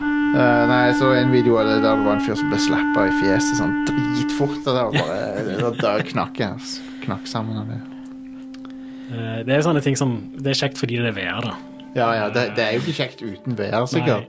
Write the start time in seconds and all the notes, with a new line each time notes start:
0.00 D4
1.56 C#4
2.33 D4
4.65 C4